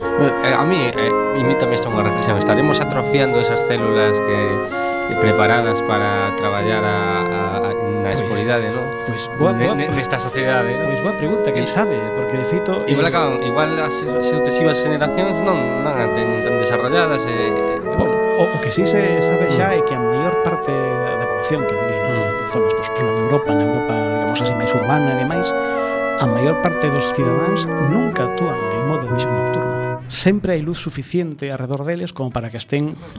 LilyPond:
<<
  \new Staff \with { instrumentName = "trumpet" } { \time 4/4 \tempo 4 = 64 ais'4 c''4 cis''8 dis''8 f''4 | dis''4 f''4 cis''4 c''4 | cis''2. dis''4 | b'2 cis''4 dis''4 |
e''4 dis''4 cis''4 dis''4 | e''4 cis''4 d''4 e''4 | cis''4 fis''4 e''8 g''8 fis''8 e''8 | d''4 cis''8 d''16 e''16 cis''4 b'4 | }
  \new Staff \with { instrumentName = "horn" } { \time 4/4 f'4 dis'4 f'8 fis'8 gis'4~ | gis'8 fis'8 f'4. ais'8 a'4 | ais'1 | gis'2 fis'2 |
e'4 fis'4 e'4 a'4 | gis'4 a'4 b'2 | a'2 b'4 cis''4~ | cis''8 b'4 ais'16 gis'16 ais'4 fis'4 | }
  \new Staff \with { instrumentName = "trombone" } { \time 4/4 cis'4 c'8 ais8 gis4. ais8 | c'4 cis'8 c'8 cis'4 f'4~ | f'2 fis'4 dis'4~ | dis'2 cis'4 b4 |
gis4 a8 b8 cis'8 b8 a4 | b4 fis'2 e'4~ | e'4 d'2 cis'4 | d'8 fis'8 g'8 cis'8 fis'8 e'8 dis'4 | }
  \new Staff \with { instrumentName = "tuba" } { \time 4/4 ais4 gis8 fis8 f8 dis8 cis4 | gis4 cis'8 a8 ais4 f4 | ais2 fis4 g4 | gis2 ais4 b4 |
cis'4 fis8 gis8 a8 gis8 fis4 | e4 a2 gis4 | a4 d'4 b4 ais4 | b4 e4 fis4 b,4 | }
>>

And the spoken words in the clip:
Eh, a mí, eh, imítame está unha reflexión, estaremos atrofiando esas células que, que preparadas para traballar a, a, a na pois, escuridade, non? Pois boa, boa, ne, nesta sociedade, non? Pois boa pregunta, quen sabe, porque de feito... Igual, eh, acaban, igual as sucesivas generacións non, non a teñen tan desarrolladas, e, eh, eh bueno... O, o que sí se sabe xa mm. é que a maior parte da, da poboación que vive en mm. zonas, pois, pues, en Europa, na Europa, digamos así, máis urbana e demais, a maior parte dos cidadáns nunca actúan en modo de visión nocturna. Sempre hai luz suficiente alrededor deles como para que estén